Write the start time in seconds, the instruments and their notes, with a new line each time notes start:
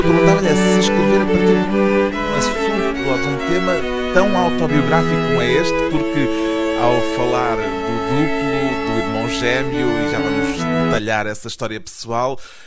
0.00 cello E3, viola E4, violin G4 B4
0.42 cello F#3, viola D4, violin A4 D5
0.83 cello G3, violin B4
1.06 violin G4
1.25 cello F#3, violin A4
1.67 cello G3, violin G4 B4
2.11 cello G#3, violin B4 E5
2.33 viola B3
2.54 cello A3, viola C#4, violin A4
2.74 violin G4
2.94 cello A#3, violin F#4 F#5
3.39 violin E5
3.80 cello B3, viola B3, violin D#5
4.24 cello B2
4.66 cello E3, violin G#4 E5
5.48 viola E4, violin B4
5.89 cello A3, violin A4 C#5
7.60 viola C#4, violin E5
9.71 cello D3, viola D4, violin F#5
10.14 viola C#4
10.55 cello E3, viola B3, violin E5
10.77 violin G#4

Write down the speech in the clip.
eu perguntava-lhe é se escrever a partir de um, um assunto ou de um tema tão autobiográfico como é este, porque ao falar do duplo, do irmão gêmeo, e já vamos detalhar essa história pessoal,